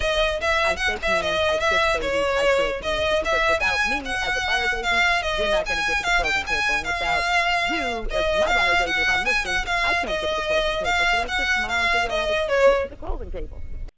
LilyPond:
\new Staff \with { instrumentName = "violin" } { \time 4/4 \tempo 4 = 149 dis''4 e''4 fis''8 e''8 dis''4 | e''4 cis''2 dis''4 | e''4 gis''4 fis''2 | f''4 dis''4 gis''4 f''8 g''8 |
gis''4 f''2. | dis''4 f''4 fis''4 gis''8 fis''8 | f''4 dis''2 f''4 | fis''4 f''4 dis''4 cis''4 | }